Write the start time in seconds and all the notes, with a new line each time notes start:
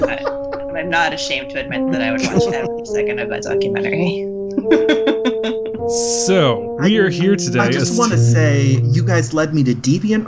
0.00 C#4
1.73 C4
2.33 A#3
2.86 G#3
3.47 G3
4.62 A3
5.78 A#3
6.92 F3
8.10 A#2